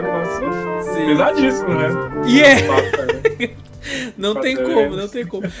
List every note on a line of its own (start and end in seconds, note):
0.00 0.42 A#3
0.00 0.20 D4
0.00 0.21 F4
0.00 0.42 D5
0.20 0.41 E4
0.20 0.42 G4
0.42 0.86 F3
0.42 0.65 F4
0.42 1.24 A4
0.42 0.84 C5
0.65 0.84 D#4
0.84 1.25 F#3
0.84 1.68 D4
0.84 1.05 D5
1.05 1.26 C5
1.24 1.67 G3
1.24 2.08 G4
1.24 1.49 A#4
1.49 1.59 A4
1.59 2.09 A#4
1.70 2.11 C3
1.70 1.89 D#4
1.89 2.10 C4
2.09 2.53 D3
2.09 2.30 A3
2.09 2.52 F#4
2.09 2.51 A4
2.30 2.40 A#3
2.43 2.51 C4
2.51 2.95 G2
2.51 2.93 A#3
2.51 2.94 D4
2.51 2.94 G4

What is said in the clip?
um negócio Sim, pesadíssimo, né? E é, Fato, né? não tem como, não tem como.